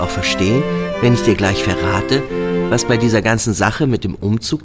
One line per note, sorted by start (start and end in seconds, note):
0.00 0.23 A3
0.00 0.44 C4
0.00 0.91 C5
0.00 0.23 F5
0.23 0.48 G3
0.23 0.44 E5
0.44 0.92 F3
0.44 0.90 A4
0.44 1.35 D5
0.91 1.38 G3
0.91 1.14 G4
0.91 1.37 B4
1.14 1.37 F4
1.38 2.28 C3
1.38 2.26 E4
1.38 2.29 G4
1.38 2.28 C5
2.26 2.74 F3
2.26 2.72 C4
2.26 3.21 F4
2.26 2.73 A4
2.73 3.20 D3
2.73 3.18 A#3
2.73 3.22 A#4